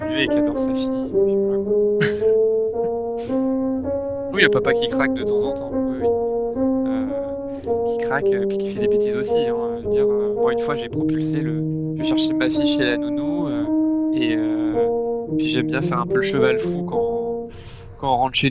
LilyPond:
\new Staff \with { instrumentName = "tuba" } { \time 4/4 \tempo 4 = 110 dis'8 d'8 c'4 g4 gis4 | a4 ais4 c'4 cis'4 | gis8 ais8 c'8 gis8 cis'8 c'8 ais4 | c'4 cis'4 ais4 g4 |
gis4 ais4 gis4 ais4 | dis2 dis'4 d'4~ | d'4 dis'2 ais4 | dis4 f8 g8 a8 f8 ais4 | }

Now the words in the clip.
mieux et qui adore sa fille. Et puis voilà quoi. oui, un papa qui craque de temps en temps. Oui, oui. qui craque, et puis qui fait des bêtises aussi. Hein, dire, moi, une fois, j'ai propulsé le. Je vais chercher ma fille chez la nounou, et puis j'aime bien faire un peu le cheval fou quand, quand on rentre chez